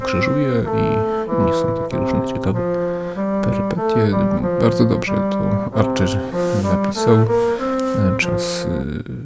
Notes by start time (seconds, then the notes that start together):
0.00 C4
0.64 A3
1.26 E3
1.89 C3
2.53 F3
3.15 G3
3.76 A3
4.11 G3
4.40 F3
5.06 G3
5.70 C3
6.31 F3
6.62 G3
6.94 A3
7.27 A#3
7.58 C4
8.21 F3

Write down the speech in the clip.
krzyżuje i nie są takie różne ciekawe perypetie. Bardzo dobrze to Archer napisał. Czas y,